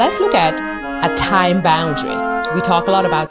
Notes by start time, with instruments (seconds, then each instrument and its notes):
0.00 bassoon G#3, clarinet G#4, oboe C5, flute D#5
0.17 bassoon A#3, oboe A#4
0.39 bassoon C4, clarinet D#4, oboe G#4
0.59 bassoon G#3
0.79 bassoon C#3, clarinet C#4, flute F5
1.01 bassoon D#3
1.23 bassoon F3
1.42 bassoon F#3
1.61 bassoon G#3, clarinet C4, flute D#5
1.84 oboe F#4
2.04 bassoon A3, oboe F4, flute F5
2.43 bassoon A#3, clarinet A#3, flute C#5
2.84 clarinet F4, oboe A#4